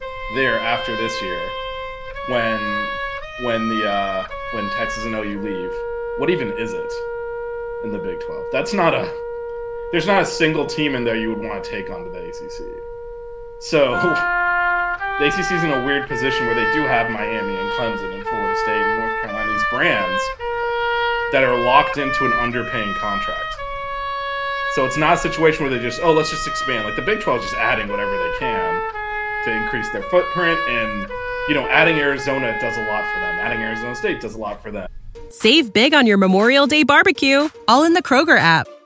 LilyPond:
\new Staff \with { instrumentName = "oboe" } { \time 4/4 \tempo 4 = 56 c''2 cis''4 dis''4 | cis''4 ais'2.~ | ais'1~ | ais'4 f'4 g'4 a'4 |
ais'4 a'4 d''8 c''8 ais'4 | c''8 d''8 dis''4 cis''2 | dis''4. cis''8 b'8 a'8 gis'4 | cis''4 b'8 a'8 gis'2 | }